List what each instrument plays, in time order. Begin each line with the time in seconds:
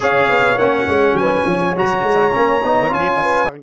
0.00 tuba C#4, trombone G#4, horn C#5, trumpet F5
0.29 tuba B3
0.57 tuba A#3, trombone C#4, trumpet F#5
0.87 tuba G#3
1.13 tuba F#3, trumpet G#5
1.19 horn B4
1.45 tuba F3, horn C#5
1.76 tuba F#3, trombone F#4, trumpet A#5
2.03 tuba G#3
2.31 tuba A#3, trombone C#4
2.63 tuba B3, trombone D#4
2.88 tuba C#4, trombone F4, trumpet G#5
3.21 horn B4